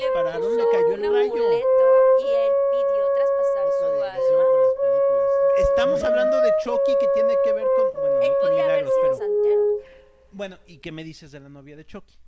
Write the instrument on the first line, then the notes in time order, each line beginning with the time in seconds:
horn
0.00 C5
0.33 A#4
0.97 G#4
1.29 A#4
1.61 C5
2.22 C#5
4.14 C5
4.75 C#5
6.01 D#5
6.65 C#5
7.60 C5
7.94 C#5
8.85 C5
9.17 G#4